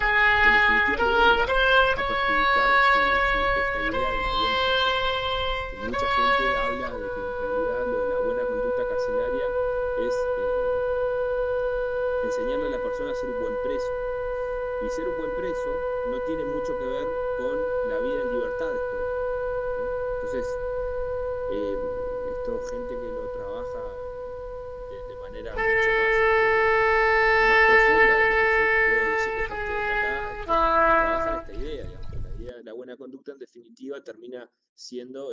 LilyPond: \new Staff \with { instrumentName = "oboe" } { \time 4/4 \tempo 4 = 61 gis'4 ais'8 c''8 cis''2 | c''2 cis''4 b'4~ | b'1~ | b'1~ |
b'1~ | b'1~ | b'2 a'2~ | a'2 gis'4 e'4 | }